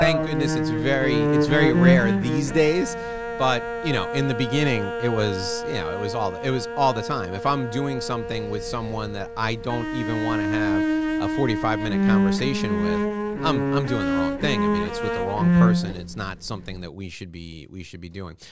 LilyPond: \new Staff \with { instrumentName = "cello" } { \time 4/4 \tempo 4 = 121 dis2 d4 dis8 f8 | g8 dis8 ais2.~ | ais1~ | ais1~ |
ais2.~ ais8 dis'8~ | dis'1 | g4 gis2 cis4 | cis'4 gis4 ais4 f4 | }